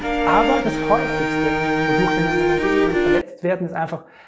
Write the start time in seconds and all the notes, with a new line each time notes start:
0.00 A#3 D4 A#4 F5
0.64 D#3 D#4 G5
2.28 F4
2.56 D#4 G4
2.92 D4 F4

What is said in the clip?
Aber das häufigste, wodurch wir in unseren Bindungen verletzt werden, ist einfach